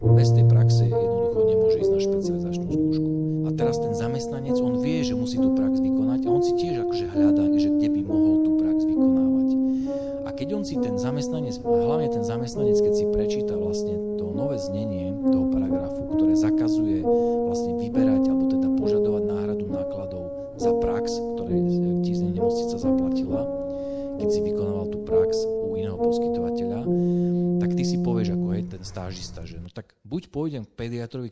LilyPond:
\new Staff \with { instrumentName = "tuba" } { \time 4/4 \tempo 4 = 67 ais,4 ais8 a8 g8 f8 dis4 | ais4 b4 c'4 f'4 | d'4 dis'4 c'4 cis'4 | b4 ais4 gis2 |
cis'4 c'8 cis'8 dis'4 ais4 | c'4 gis4 cis'4 ais4 | f4 ais8 c'8 cis'4 gis4 | a4 ais4 f2 | }